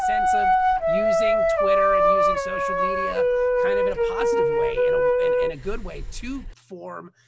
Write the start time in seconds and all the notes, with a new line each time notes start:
0.00 F#5
0.80 E5
1.57 D5
2.34 C#5
3.14 B4
3.95 A#4
4.74 B4